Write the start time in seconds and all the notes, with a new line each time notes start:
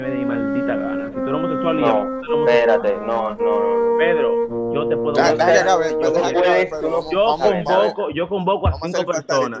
0.00 C#4
1.12 C4
2.26 A#3
2.81 G#3
3.37 A#3
4.47 A#2
5.58 D#3